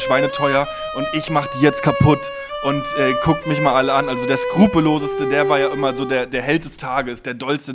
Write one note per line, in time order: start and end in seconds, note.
0.00 0.30 C5
0.30 0.60 C#5
0.63 1.25 D#5
1.26 2.49 C#5
2.49 3.41 D5
3.42 3.73 C5
3.73 4.96 B4
4.98 6.22 G4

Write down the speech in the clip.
schweineteuer und ich mach die jetzt kaputt und äh, guckt mich mal alle an. Also der skrupelloseste, der war ja immer so der, der Held des Tages, der dollste,